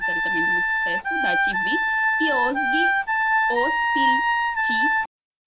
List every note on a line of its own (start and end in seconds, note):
0.00 1.01 A5
1.04 1.52 G5
1.52 2.53 A5
2.53 3.04 G5
3.06 3.54 A5
3.54 4.55 A#5
4.55 5.05 A5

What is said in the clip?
série também de muito sucesso, da TV, e Osgi Ospiriti,